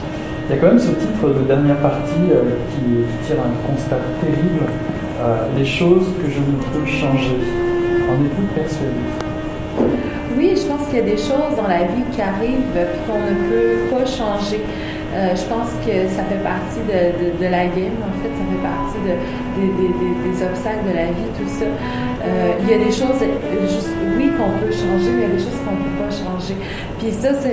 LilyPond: \new Staff \with { instrumentName = "viola" } { \time 4/4 \tempo 4 = 73 dis'2 d'4 dis'4~ | dis'1 | c'4 f'4 dis'2 | d'2. dis'4 |
f'4 dis'2.~ | dis'2 cis'4 b4~ | b2 cis'8 b8 a8 b8 | cis'8 d'8 e'4 f'4 cis'4 | }